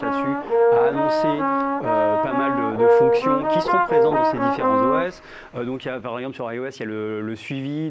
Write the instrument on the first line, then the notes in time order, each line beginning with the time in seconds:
trombone
0.00 C#4
0.47 A#3
0.93 D#4
1.37 C#4
1.83 D#4
2.28 C#4
2.75 A#3
3.20 C4
3.42 D#4
3.66 F4
3.88 A#3
4.12 D#4
4.36 C#4
4.60 C4